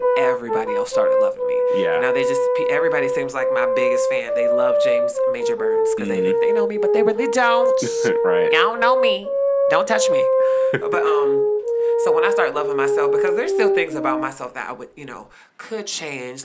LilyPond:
\new Staff \with { instrumentName = "horn" } { \time 4/4 \tempo 4 = 134 b'4 a'8 b'8 c''4 b'4~ | b'2.~ b'8 c''8~ | c''4. d''2 c''8 | ais'8 a'4 ais'4. gis'4 |
ais'8 c''4 ais'2 c''8~ | c''8 cis''4. c''2 | gis'2 ais'2 | gis'2 g'4 dis'4 | }